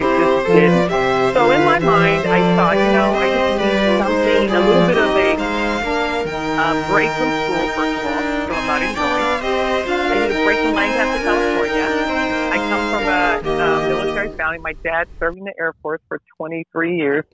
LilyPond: <<
  \new Staff \with { instrumentName = "violin" } { \time 4/4 \tempo 4 = 134 c''4. d''8 e''4 f''4 | e''4 d''2 dis''4 | d''4 c''4 d''4 dis''4 | f''2 g''2~ |
g''2. gis''4 | g''8 f''8 dis''4 f''4 g''4 | gis''2 g''2 | f''2 dis''2 | }
  \new Staff \with { instrumentName = "viola" } { \time 4/4 g'4 a'8 b'8 c''4. b'8 | c''2 b'4 c''4 | b'4 c''8 ais'8 gis'4 g'4 | c''4 ais'2.~ |
ais'2. c''4 | d''4 c''4. ais'4. | c''4 ais'2 c''4~ | c''4 ais'8 gis'8 g'2 | }
  \new Staff \with { instrumentName = "saxophone" } { \time 4/4 e'4 f'4 g'4 f'4 | g'4 a'4 g'2~ | g'8 f'8 dis'4 f'4 dis'4~ | dis'4 d'4 dis'2~ |
dis'1 | d'4 g'4 f'4 dis'4~ | dis'4 f'4 dis'2~ | dis'4 d'4 ais2 | }
  \new Staff \with { instrumentName = "cello" } { \time 4/4 c'4 f4 c4 d4 | e4 f4 g4 c'4 | g4 gis4 g8 f8 c'8 ais8 | gis4 ais4 dis2~ |
dis4 dis'4 d'4 c'4 | b4 c'4 d'4 dis'4 | c'4 d'4 dis'8 d'8 c'8 ais8 | gis4 ais4 dis2 | }
>>